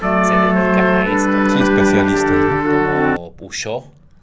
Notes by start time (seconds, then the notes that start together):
0.00 F#3 A3 A4 D5
0.54 C5
1.05 G3 D4 B4
1.59 G4
2.14 D3 A4
2.65 F#4
2.93 C4